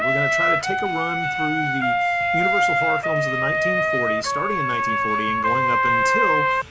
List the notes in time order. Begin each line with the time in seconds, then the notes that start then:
0.00 E5
0.62 F#5
1.81 F5
3.02 D#5
4.24 C#5
5.43 C5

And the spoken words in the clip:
We're going to try to take a run through the Universal horror films of the 1940s, starting in 1940 and going up until